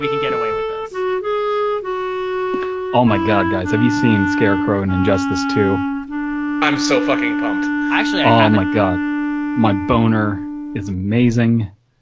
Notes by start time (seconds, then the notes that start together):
0.00 A4
0.91 F#4
1.21 G#4
1.81 F#4
3.03 E4
3.62 D4
4.84 C#4
6.08 D4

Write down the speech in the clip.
we can get away with this. Oh my god, guys, have you seen Scarecrow and Injustice 2? I'm so fucking pumped. Actually, I Oh haven't. my god, my boner is amazing.